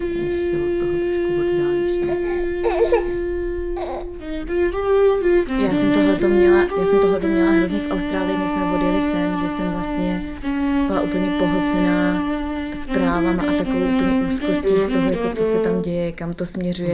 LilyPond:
\new Staff \with { instrumentName = "viola" } { \time 4/4 \tempo 4 = 121 f'1~ | f'1~ | f'8 dis'8 f'8 g'4 f'8 c'8 d'8~ | d'8 f'4 g'4 e'4 d'8~ |
d'1~ | d'4 cis'4 d'2~ | d'2 c'8 e'8 d'8 c'8~ | c'4 d'8 g8 c'8 ais8 a4 | }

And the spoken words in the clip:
když se od toho trošku oddálíš. No. Já jsem tohleto měla, já jsem tohleto měla hrozně v Austrálii, než jsme odjeli sem, že jsem vlastně byla úplně pohlcená zprávama a takovou úplně úzkostí z toho, jako co se tam děje, kam to směřuje,